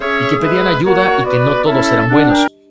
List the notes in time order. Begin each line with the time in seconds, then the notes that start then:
0.00 C#4 G#4 C#5 E5
0.39 G#3 B4
0.82 A#3 F#4 C#5 F#5
1.23 B3 B4 D5
1.65 C#4 E4 A4 E5
2.07 D4 F#5
2.30 A#4 G5